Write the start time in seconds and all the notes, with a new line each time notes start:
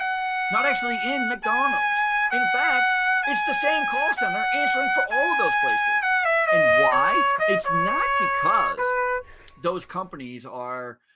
0.00 F#5
1.42 G#5
2.30 F#5
3.23 G#5
4.16 F#5
5.10 G#5
6.02 F#5
6.25 E5
6.46 D#5
6.91 C#5
7.38 D#5
7.64 C#5
8.77 B4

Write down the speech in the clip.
not actually in McDonald's. In fact, it's the same call center answering for all of those places. And why? It's not because those companies are